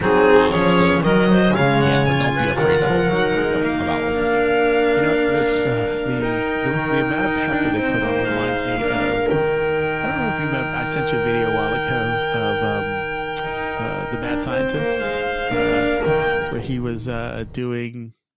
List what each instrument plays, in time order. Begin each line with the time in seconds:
0.00 double bass F#3, cello C4, clarinet D#4, violin G#4
0.50 double bass F3, cello C#4, clarinet G#4, violin C#5
1.01 double bass D#3, cello F#3, clarinet A#4, violin D#5
1.29 clarinet C5
1.53 double bass C#3, cello G#3, clarinet C#5, violin F5
1.80 violin F#5
2.05 cello F4, violin G#5
2.35 clarinet B4
2.56 double bass D#3, clarinet A#4, violin F#5
2.86 double bass F3
3.08 double bass F#3, cello D#4
3.35 double bass G#3
3.61 double bass A#3, violin F5
4.14 cello D4
6.21 cello D#4, double bass D#4, violin G5
6.73 double bass D#3
7.23 double bass D#4
7.51 double bass D4
7.75 double bass C4, clarinet C5
8.01 double bass A#3
8.24 double bass G#3, violin F5
8.77 double bass A#3, cello D4, clarinet A#4
9.30 double bass D#3, cello D#4, violin G5
13.44 double bass D#4
14.22 double bass D4
14.48 double bass C4, clarinet C5
14.76 double bass A#3
14.98 double bass G#3, violin F5
15.50 double bass A#3, cello D4, clarinet A#4
16.00 double bass D#3, cello A#3, violin G5